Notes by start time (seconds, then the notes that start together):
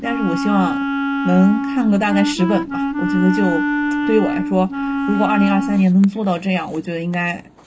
0.00 C#4
2.05 D4
2.35 E4
2.67 C#4
2.92 D4
4.67 C#4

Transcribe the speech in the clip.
但是我希望能看个大概十本吧。我觉得就对于我来说，如果二零二三年能做到这样，我觉得应该